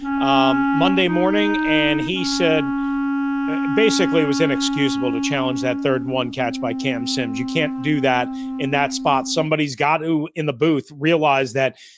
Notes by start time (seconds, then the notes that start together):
0.00 C#4
1.04 D#4
2.11 C#4
6.32 C4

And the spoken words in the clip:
um, Monday morning, and he said– Uh, basically it was inexcusable to challenge that third and one catch by Cam Sims. You can't do that in that spot. Somebody's got to in the booth realize that